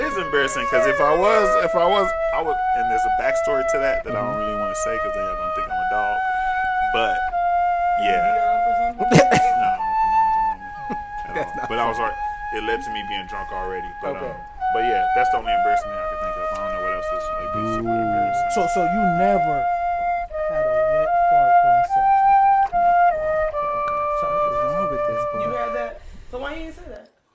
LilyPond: \new Staff \with { instrumentName = "flute" } { \time 4/4 \tempo 4 = 74 cis''4. dis''8 e''4 fis''4 | e''4 dis''2 fis''4~ | fis''4 f''2 fis''4 | a''4 gis''2.~ |
gis''2 fis''4 f''8 dis''8~ | dis''2 f''2~ | f''4 dis''4 f''4 g''4 | f''8 dis''8 d''2. | }